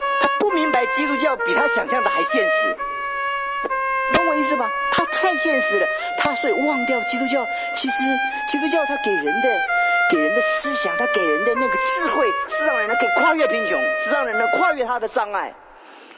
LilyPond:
\new Staff \with { instrumentName = "trumpet" } { \time 4/4 \tempo 4 = 130 cis''4 c''2 ais'4 | cis''4 dis''4 cis''2 | c''2 cis''4 dis''4~ | dis''4 f''2.~ |
f''4 g''4 gis''2 | g''4 f''4 dis''4 d''4~ | d''4 c''4 cis''4 dis''4 | f''4 dis''2 f''4 | }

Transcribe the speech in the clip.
他不明白基督教比他想象的还现实，懂我意思吗？他太现实了，他所以忘掉基督教。其实基督教他给人的给人的思想，他给人的那个智慧，是让人能可以跨越贫穷，是让人能跨越他的障碍。